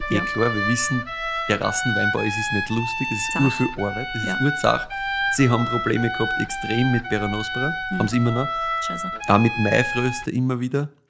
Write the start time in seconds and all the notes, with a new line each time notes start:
0.00 D5
1.05 E5
1.62 F#5
2.16 G#5
2.68 A5
3.78 F#5
4.89 G5
5.38 E5
5.94 F#5
6.48 G5
7.03 F#5
8.11 E5
9.19 G#5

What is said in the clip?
Mhm. Ja. Eh klar, wir wissen, der Rassenweinbau, es ist nicht lustig, es ist Zach. ur viel Arbeit, es Ja. ist urzach. Sie haben Probleme gehabt, extrem mit Peronospora, Mhm. haben sie immer noch. Scheiße. Auch mit Maifröste immer wieder.